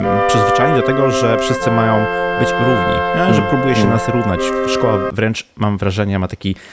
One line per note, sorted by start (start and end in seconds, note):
0.00 0.80 B3
0.00 1.58 G4
0.00 0.79 D5
0.00 0.77 F5
0.77 1.59 C4
0.77 5.11 C5
0.77 1.56 E5
1.58 4.34 F3
1.58 4.34 A4
1.58 4.35 F5
4.34 5.11 C4
4.34 5.11 G4
4.34 5.11 D#5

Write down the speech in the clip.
przyzwyczajeni do tego, że wszyscy mają być równi, mm. że próbuje się mm. nas równać. Szkoła wręcz, mam wrażenie, ma taki